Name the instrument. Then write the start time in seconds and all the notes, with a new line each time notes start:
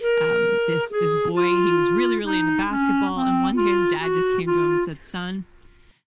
clarinet
0.00 A#4
0.89 G#4
1.33 F4
2.22 D#4
2.67 C#4
3.12 C4
3.53 F4
3.99 F#4
4.43 F4